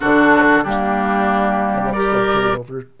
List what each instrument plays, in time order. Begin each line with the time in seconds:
0.00 bassoon D3, clarinet D4, oboe F#4, flute A4
0.63 bassoon G3, clarinet A#3, oboe D4, flute G4
1.92 clarinet G4, oboe A#4, flute D5